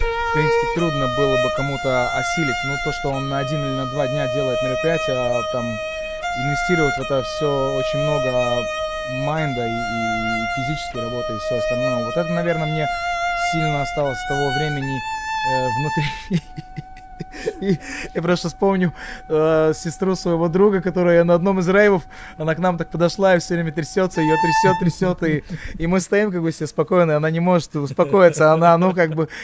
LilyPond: \new Staff \with { instrumentName = "violin" } { \time 4/4 \tempo 4 = 77 ais'4 dis''4 f''2 | dis''1 | f''4 dis''2. | f''2 dis''2 |
f''2 fis''4 a''4~ | a''4 fis''2.~ | fis''1~ | fis''2. a''4 | }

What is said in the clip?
в принципе, трудно было бы кому-то осилить. Ну, то, что он на один или на два дня делает мероприятие, а там инвестирует в это все очень много майнда и, и физической работы и все остальное. Вот это, наверное, мне сильно осталось с того времени э, внутри. И я просто вспомню э, сестру своего друга, которая на одном из рейвов, она к нам так подошла и все время трясется, ее трясет, трясет, и, и мы стоим как бы все спокойно, она не может успокоиться, она, ну, как бы